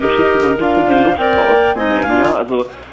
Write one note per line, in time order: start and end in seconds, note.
0.00 0.59 D#4
0.00 0.57 G4
0.00 0.86 A#4
0.00 0.55 D#5
0.57 1.17 D4
0.57 1.16 F4
0.57 1.17 F5
0.87 1.17 C5
1.17 1.47 C4
1.17 1.76 A#4
1.17 1.76 D5
1.17 1.74 G5
1.47 1.75 A#3
1.74 2.04 C4
1.74 2.06 D#4
1.74 2.02 D#5
1.74 2.33 G#5
2.02 2.35 D4
2.02 2.35 F4
2.02 2.31 F5